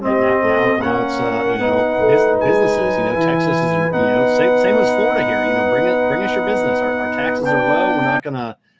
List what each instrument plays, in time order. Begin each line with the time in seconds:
0.00 trombone C4, tuba C4, horn G4, trumpet D#5
0.41 horn A4
0.81 tuba A#3, trombone C#4, horn A#4, trumpet F#5
1.58 tuba B3, trombone D#4, horn B4
1.99 tuba A3
2.39 tuba G#3, trumpet G#5
2.77 tuba F#3
3.13 tuba E3, trombone E4
3.91 tuba B3, trombone D#4, trumpet F#5
7.44 trombone D4, trumpet G5